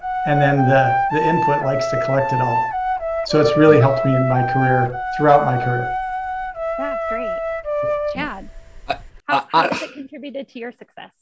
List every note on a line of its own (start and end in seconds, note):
0.00 0.55 F#5
0.56 1.09 G5
1.09 1.62 A5
1.62 2.16 E5
2.17 2.71 A5
2.71 2.98 F#5
2.99 3.26 E5
3.29 3.80 D5
3.80 4.34 E5
4.34 4.88 G5
4.91 6.54 F#5
6.54 7.63 E5
7.63 8.18 D5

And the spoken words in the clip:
and then the the input likes to collect it all. So it's really helped me in my career throughout my career. That's great, Chad. How, how has it contributed to your success?